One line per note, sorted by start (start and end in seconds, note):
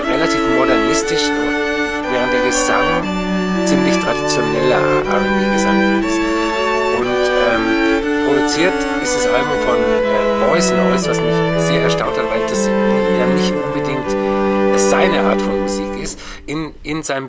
0.00 1.00 C#4
0.00 1.04 E4
0.00 2.03 A4
0.00 1.02 E5
1.02 2.03 D4
1.02 3.53 D4
1.02 2.02 F#5
2.02 3.02 B3
2.02 2.52 B4
2.02 3.02 G5
2.52 3.02 C#5
3.02 4.02 F#3
3.02 4.53 D5
3.02 5.02 A5
3.53 4.03 E4
4.04 5.05 D3
4.04 5.53 F#4
4.53 5.03 C5
5.04 6.02 G3
5.04 6.02 B4
5.04 6.02 G5
5.53 6.53 E4
6.02 7.02 A3
6.02 7.02 C#5
6.02 7.02 A5
6.54 7.52 F#4
7.02 7.52 B3
7.02 7.54 D5
7.02 8.02 G5
7.52 8.02 C#4
7.52 8.02 E4
7.52 9.03 A4
8.02 8.52 D4
8.02 10.02 D4
8.02 10.02 F#5
8.56 9.02 C#4
9.02 9.52 B3
9.02 11.03 B4
9.54 10.03 A3
10.02 10.52 G#3
10.02 13.01 E4
10.02 11.01 E5
10.52 11.02 F#3
11.01 12.02 E3
11.01 11.53 A4
11.01 12.01 D5
11.53 12.03 G#4
12.04 12.53 A3
12.04 14.04 A4
12.04 14.03 C5
12.53 13.02 G3
13.01 13.52 F#3
13.01 16.01 D4
13.54 14.04 D3
14.03 16.06 G3
14.03 16.04 G4
14.03 16.03 B4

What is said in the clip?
relativ modernistisch, während der Gesang ziemlich traditioneller R&B-Gesang ist. Und ähm, produziert ist das Album von äh, Boys Noise, was mich sehr erstaunt hat, weil das ja nicht unbedingt seine Art von Musik ist, in, in seinem